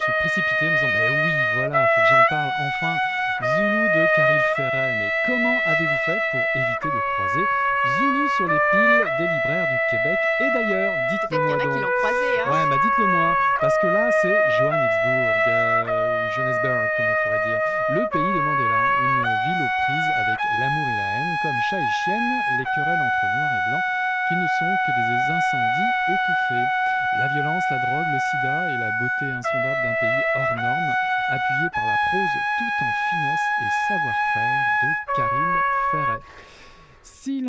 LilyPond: \new Staff \with { instrumentName = "trumpet" } { \time 4/4 \tempo 4 = 53 dis''4. e''8 fis''4 dis''4 | e''2 cis''4. d''8 | e''2 b'4 cis''4 | dis''4 e''4 dis''2 |
cis''4 fis''4 gis''2 | fis''1~ | fis''2 e''4 fis''4 | gis''2. cis''4 | }